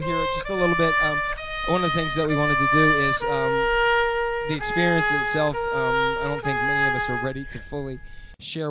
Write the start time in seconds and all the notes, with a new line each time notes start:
0.00 C5
0.44 D5
1.36 D#5
2.28 D5
3.20 A#4
4.59 G#4
5.53 A#4
6.43 G#4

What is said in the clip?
hear just a little bit. Um, one of the things that we wanted to do is um, the experience itself. Um, I don't think many of us are ready to fully share